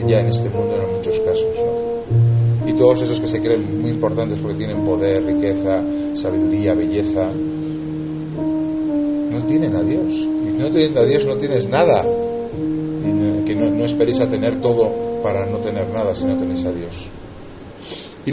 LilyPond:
\new Staff \with { instrumentName = "tuba" } { \time 4/4 \tempo 4 = 115 ais,4 ais4 a4 ais4 | ais,4 dis'2 dis4~ | dis4 dis'4 d'2 | dis'2 dis2 |
dis'4 d'4 dis'2~ | dis'4 gis4 g8 gis8 ais4 | dis4 dis'4 d'4 c'4 | ais2. c'4 | }